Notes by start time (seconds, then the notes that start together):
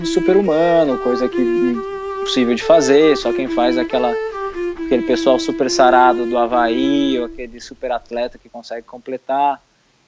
0.00 E4
0.44 A#4
0.88 G4
1.32 F4
1.73 G4
2.60 A4
3.00 G4
3.23 F4
3.47 E4
3.89 A4
4.32 G4
4.54 F4
4.76 E4
5.63 F4
6.51 E4